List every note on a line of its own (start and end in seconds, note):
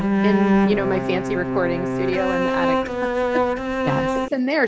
0.00 0.70 G3
0.70 2.13 C3
2.14 2.86 C4
2.86 3.57 B3
3.57 4.28 C4